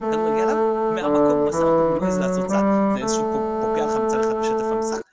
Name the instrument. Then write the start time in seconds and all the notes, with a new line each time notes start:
bassoon
0.00 A3
1.00 D3
1.51 E3
2.00 F#3
2.48 G3
3.00 A3